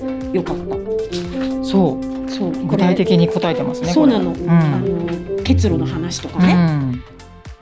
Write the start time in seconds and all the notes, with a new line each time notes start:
0.00 C4
0.45 F3
0.65 G3
0.85 A3
1.10 F3
1.31 C4
3.03 A3
3.50 B3
3.93 C4
4.38 F3
4.81 G3
5.03 F3
5.27 G3
5.44 F2
5.69 C3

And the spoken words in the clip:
良かった。そう。そう具体的に答えてますね。そうなの。うん、あの結露の話とかね。